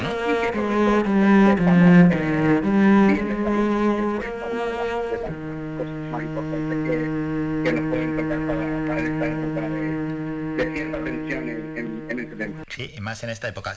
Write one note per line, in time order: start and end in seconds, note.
0.00 0.53 A#3
0.53 1.04 G#3
1.04 1.57 G3
1.58 2.11 F3
2.11 2.63 D#3
2.63 3.15 G3
3.15 4.20 G#3
4.21 5.26 A#3
5.28 12.64 D#3